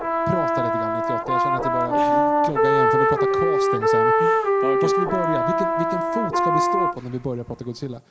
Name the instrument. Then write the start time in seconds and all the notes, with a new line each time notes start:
trombone
0.00 E4
1.27 F4
1.61 E4
1.89 D4
2.55 A4
3.17 G4
3.81 A4
4.44 G4
5.09 E4
6.32 F4